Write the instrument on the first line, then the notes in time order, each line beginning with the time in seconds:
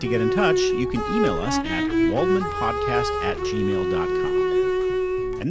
viola
0.03 F#4
0.95 G#4
1.44 C#4
1.65 D#4
1.90 E4
2.17 F#4
2.40 G#4
3.37 F#4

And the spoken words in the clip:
to get in touch, you can email us at waldmanpodcast at gmail.com. And